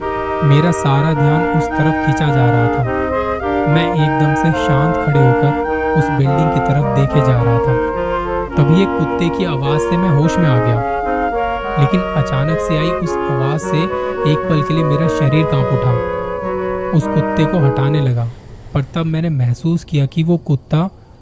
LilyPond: <<
  \new Staff \with { instrumentName = "flute" } { \time 4/4 \tempo 4 = 106 dis''2 f''4 g''4 | f''4 dis''4 f''4 g''4 | f''2 g''4 f''4 | dis''4 cis''8 c''4. ais'4~ |
ais'4 cis''4 dis''4 f''4~ | f''8 fis''8 dis''2 cis''4~ | cis''2 dis''2 | cis''2 dis''4 b'4 | }
  \new Staff \with { instrumentName = "saxophone" } { \time 4/4 ais'1~ | ais'8 gis'8 g'8 c''8 ais'2 | c''4 ais'2 a'4 | ais'8 c''8 ais'4. a'8 f'4~ |
f'4 ais'4. gis'4. | cis''2 c''4 gis'4 | ais'8 b'8 cis''2 b'4~ | b'2 ais'4 gis'4 | }
  \new Staff \with { instrumentName = "clarinet" } { \time 4/4 g'2 d'4 dis'4 | d'4 dis'8 gis'8 g'8 f'8 dis'4~ | dis'4 d'4 dis'8 d'8 c'4 | ais8 c'8 cis'8 dis'8 f'4 cis'4~ |
cis'4 f'4 dis'4 cis'8 dis'8 | ais'2 gis'8 fis'8 f'4 | fis'2~ fis'8 dis'8 gis'4~ | gis'4 fis'4 dis'2 | }
  \new Staff \with { instrumentName = "bassoon" } { \time 4/4 dis'2 ais4 dis'4 | ais4 c'4 d'4 dis'4 | a4 ais4 dis4 f4 | g8 a8 ais4 f4 ais,4~ |
ais,4 ais4 c'4 cis'8 c'8 | ais8 gis8 fis4 gis4 cis4 | fis8 gis8 ais8 fis8 b8 ais8 gis8 fis8 | f4 fis4 g4 gis4 | }
>>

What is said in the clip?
मेरा सारा ध्यान उस तरफ़ खींचा जा रहा था। मैं एकदम से शांत खड़े होकर उस बिल्डिंग की तरफ़ देखे जा रहा था। तभी एक कुत्ते की आवाज़ से मैं होश में आ गया। लेकिन अचानक से आई उस आवाज़ से एक पल के लिए मेरा शरीर काँप उठा। उस कुत्ते को हटाने लगा, पर तब मैंने महसूस किया कि वो कुत्ता